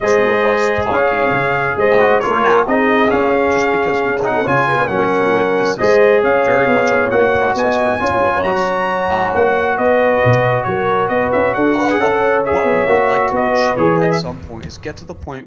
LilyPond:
<<
  \new Staff \with { instrumentName = "trumpet" } { \time 4/4 \tempo 4 = 135 dis''2 f''2 | dis''4 cis''4 dis''4 f''4~ | f''4. fis''8 gis''4 fis''4~ | fis''4 dis''4 f''2 |
fis''4 gis''2 ais''4~ | ais''4 fis''4 dis''2 | cis''4 dis''8 e''8 fis''2 | e''2 dis''4 cis''8 dis''16 e''16 | }
  \new Staff \with { instrumentName = "horn" } { \time 4/4 c''2 cis''2 | c''4 ais'4 gis'2~ | gis'4.~ gis'16 a'16 cis''8 b'8 ais'4~ | ais'4 c''4 cis''2~ |
cis''4 dis''4 cis''2~ | cis''2 b'2 | ais'4 b'4 a'8 b'8 e''16 cis''8.~ | cis''2 b'2 | }
  \new Staff \with { instrumentName = "trombone" } { \time 4/4 gis'1~ | gis'8 fis'8 f'4 dis'4 cis'4~ | cis'4. dis'8 f'4 cis'4~ | cis'4 gis'2. |
fis'2 f'4 fis'4~ | fis'1~ | fis'2~ fis'8. gis'16 a'4 | gis'4 fis'2 gis'4 | }
  \new Staff \with { instrumentName = "tuba" } { \time 4/4 gis2 cis'4 cis4 | gis4 ais4 c'4 cis'4~ | cis'2 cis4 fis4~ | fis4 gis4 cis'4 b4 |
ais4 b4 cis'4 fis4~ | fis4 ais4 b4 b,4 | fis4 b8 cis'8 d'4 cis'4~ | cis'8 b8 ais4 b4 e4 | }
>>